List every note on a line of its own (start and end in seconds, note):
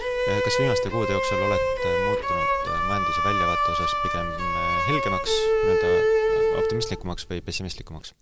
0.00 0.87 B4
0.90 1.77 C5
1.77 2.20 B4
2.22 2.66 C#5
2.66 4.38 D5
4.38 5.25 C#5
5.25 6.99 A4